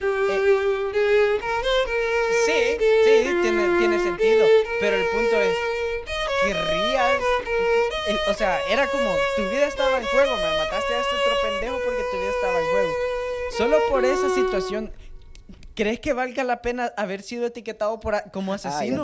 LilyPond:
\new Staff \with { instrumentName = "violin" } { \time 4/4 \tempo 4 = 129 g'2 gis'4 ais'8 c''8 | ais'2 a'4 f'4~ | f'4 a'4 ais'2~ | ais'4 dis''8 cis''8 dis''4 cis''8 b'8 |
ais'4 dis''4 cis''2~ | cis''4 c''8 cis''8 dis''4 cis''4~ | cis''4 b'2.~ | b'4 ais'4 fis'2 | }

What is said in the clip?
Eh, sí, sí, tiene, tiene sentido. Pero el punto es, ¿querrías eh, o sea, era como, tu vida estaba en juego, me mataste a este otro pendejo porque tu vida estaba en juego. Solo por esa situación, ¿crees que valga la pena haber sido etiquetado por, como asesino?